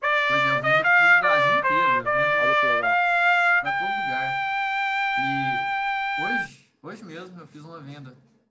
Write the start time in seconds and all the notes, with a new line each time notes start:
0.02 D5
0.62 D#5
0.83 F5
1.22 D5
1.63 C5
2.05 D5
2.82 F5
3.64 G5